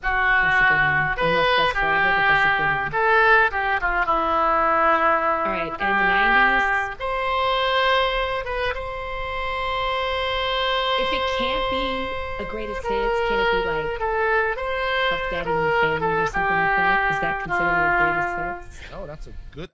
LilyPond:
\new Staff \with { instrumentName = "oboe" } { \time 4/4 \tempo 4 = 103 fis'2 b'4 g'4~ | g'4 a'4 g'8 f'8 e'4~ | e'2 g'2 | c''2~ c''8 b'8 c''4~ |
c''1~ | c''2 ais'2 | a'4 c''4. ais'4 a'8 | g'2 f'2 | }